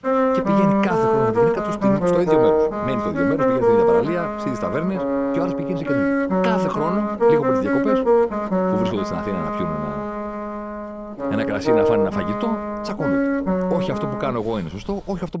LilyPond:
\new Staff \with { instrumentName = "bassoon" } { \time 4/4 \tempo 4 = 134 c'4 g4 a4 ais8 gis8 | g8 f8 dis4 gis4 cis'8 c'8 | ais4 gis2 cis4~ | cis4 cis'4 fis4 gis4 |
ais8 c'8 cis'8 c'8 ais8 gis8 fis4 | gis1~ | gis4 cis4 dis4 gis4~ | gis4 cis'4 fis4 gis4 | }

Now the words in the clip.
και πηγαίνει κάθε χρόνο με τη γυναίκα του στο ίδιο μέρος. Μένει στο ίδιο μέρος, πηγαίνει στην ίδια παραλία, στι ίδιε ταβέρνες και ο άλλος πηγαίνει σε καινούργιες. Κάθε χρόνο, λίγο πριν τις διακοπές, που βρίσκονται στην Αθήνα να πιούν ένα, ένα κρασί, να φάνε ένα φαγητό, τσακώνονται. Όχι αυτό που κάνω εγώ είναι σωστό, όχι αυτό